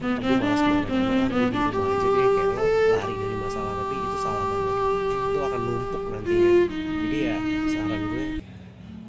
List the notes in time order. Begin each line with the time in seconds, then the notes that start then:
0.01 B3
0.22 C4
0.41 D4
0.88 C4
1.30 B3
1.52 D4
1.72 G4
2.57 A4
3.01 G4
6.25 F4
6.69 D#4